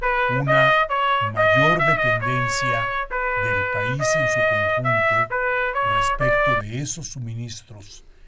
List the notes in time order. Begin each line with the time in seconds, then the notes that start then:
0.01 B4
0.47 D#5
0.88 C#5
1.36 D#5
1.78 E5
1.97 D#5
2.21 C#5
3.10 B4
3.99 D#5
4.83 E5
5.30 B4
5.74 C#5
6.19 D5